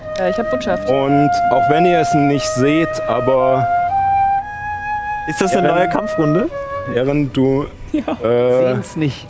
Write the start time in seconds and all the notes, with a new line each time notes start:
0.00 D#5
1.03 F5
2.32 D#5
3.38 F5
3.88 G5
4.40 G#5
5.43 F5
5.94 D#5
6.49 C#5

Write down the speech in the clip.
Ja, ich habe Botschaft. Und auch wenn ihr es nicht seht, aber Ist das eine Ja, neue Kampfrunde? Ehren, du äh, Sehen's nicht.